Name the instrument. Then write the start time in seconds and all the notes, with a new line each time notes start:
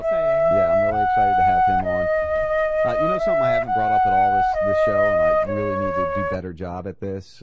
flute
0.00 E5
0.91 F#5
1.82 D#5
3.18 E5
3.65 F#5
4.54 D#5
5.45 C#5